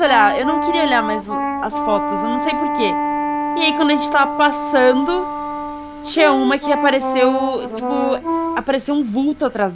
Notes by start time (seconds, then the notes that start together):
0.00 C#4
0.40 D4
1.25 C#4
1.67 D4
6.13 G4
6.60 D4
6.97 C4
7.59 B3
7.69 A3
7.79 B3
8.21 E4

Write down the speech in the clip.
olhar, eu não queria olhar mais as fotos, eu não sei porquê. E aí, quando a gente tava passando, tinha uma que apareceu, tipo, apareceu um vulto atrás